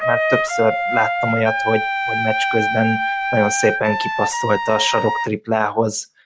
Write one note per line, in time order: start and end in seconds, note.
0.00 0.48 D#5
0.48 1.44 F5
1.44 3.83 G5
3.83 4.31 A5
4.32 5.27 A#5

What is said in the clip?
Már többször láttam olyat, hogy, hogy meccs közben nagyon szépen kipasszolta a sarok triplához.